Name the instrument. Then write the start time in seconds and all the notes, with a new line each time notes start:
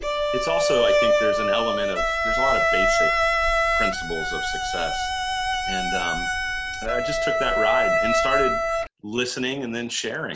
violin
0.02 D5
1.96 E5
3.92 F#5
6.88 E5